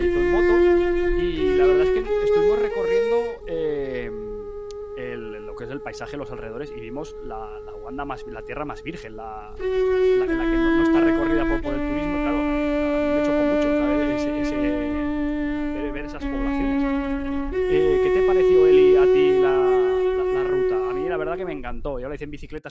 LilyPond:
\new Staff \with { instrumentName = "viola" } { \time 4/4 \tempo 4 = 89 f'2 fis'4 gis'4 | ais'4 gis'2.~ | gis'1~ | gis'2~ gis'16 fis'4 e'8.~ |
e'4~ e'16 d'2~ d'8.~ | d'1 | cis'2 fis'2~ | fis'1 | }